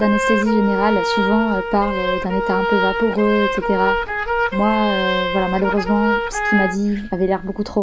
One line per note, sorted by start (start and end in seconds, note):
0.00 0.45 C5
0.45 1.80 A#4
1.80 2.25 C5
2.29 3.17 A#4
3.17 3.60 C5
3.60 4.06 A#4
4.06 4.26 G#4
4.26 4.48 A#4
4.51 5.63 C5
5.63 5.74 A#4
5.76 5.85 G#4
5.85 6.30 A#4
6.32 6.77 G#4